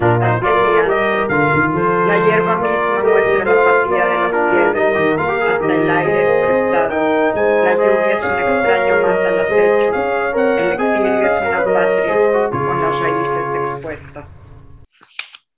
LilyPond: <<
  \new Staff \with { instrumentName = "trumpet" } { \time 4/4 \tempo 4 = 139 ais'8 c''8 d''4 dis''4 f''4 | c''2 d''4 dis''4 | f''4 d''4 ais'4 dis''4 | f''4 dis''2. |
g''4 gis''4 dis''4 f''4~ | f''4 dis''2 f''4 | fis''4 gis''8 fis''8 f''4 dis''4~ | dis''4 cis''2. | }
  \new Staff \with { instrumentName = "horn" } { \time 4/4 f'4 ais'2. | a'2 ais'2 | c''4 ais'4 f'4 ais'4~ | ais'2 c''2 |
ais'4 c''2 cis''4~ | cis''2 c''4 cis''4~ | cis''4 dis''4. cis''4. | c''4 gis'2. | }
  \new Staff \with { instrumentName = "trombone" } { \time 4/4 d'8 dis'8 f'4 g'4 f'4~ | f'2. g'4 | f'2 d'4 dis'8 g'8 | f'16 g'16 gis'8 g'4 gis'2 |
dis'2 gis'2 | ais'2 gis'2 | ais'4 gis'4. ais'16 b'16 ais'4 | gis'8 fis'8 f'2. | }
  \new Staff \with { instrumentName = "tuba" } { \time 4/4 ais,4 ais8 a8 g4 d8 dis8 | f2 ais4 a8 g8 | a4 ais4. gis8 g8 dis8 | ais4 dis4 gis8 ais8 c'8 cis'8 |
dis'4 gis2 cis'8 c'8 | ais8 gis8 fis4 gis4 cis'4 | c'8 ais8 c'4 cis'4 fis4 | gis4 cis2. | }
>>